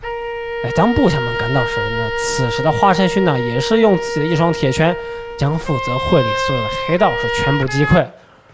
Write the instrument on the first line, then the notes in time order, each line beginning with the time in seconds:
oboe
0.02 A#4
5.65 C5
6.98 A#4
7.67 G#4